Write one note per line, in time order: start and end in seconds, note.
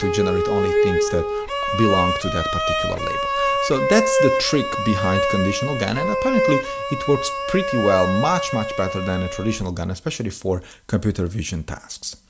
0.00 1.46 G#4
1.48 2.21 C#5
2.21 2.95 D#5
2.98 3.72 C#5
3.74 4.42 C5
4.42 5.90 C#5
5.94 6.63 C5
6.63 9.60 C#5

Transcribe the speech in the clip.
to generate only things that belong to that particular label. So that's the trick behind conditional GAN, and apparently it works pretty well, much, much better than a traditional GAN, especially for computer vision tasks.